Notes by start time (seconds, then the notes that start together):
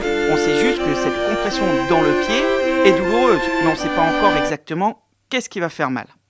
0.00 D4 F4 A4 F5
0.76 C4 D5 G5
1.15 A#3
1.49 C4 E4 C5
1.88 D4 F4
2.26 E4 G4
2.60 C4 E4
3.00 F4 A5
3.41 E4
3.76 B3 D4 D5 G5